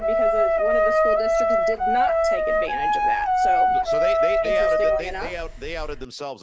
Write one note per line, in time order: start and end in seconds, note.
0.00 0.58 E5
0.58 1.16 D#5
1.16 1.75 E5
1.77 2.07 F#5
2.07 2.36 E5
2.36 2.66 D#5
2.67 3.25 G#5
3.25 3.84 F#5
3.85 4.43 E5
4.43 5.02 D#5